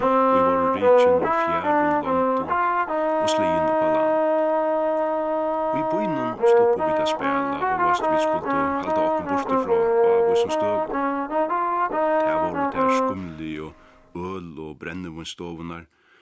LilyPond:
\new Staff \with { instrumentName = "trombone" } { \time 4/4 \tempo 4 = 146 c'2 b4 e'4 | d'4 c'4 f'4 dis'4~ | dis'1~ | dis'2.~ dis'8 ais8~ |
ais8 dis'4 cis'4 fis'8 f'8 dis'8~ | dis'8 cis'4 dis'4 cis'8 c'8 ais8~ | ais4. dis'4 cis'4 dis'8 | f'4 dis'4. cis'8 c'4 | }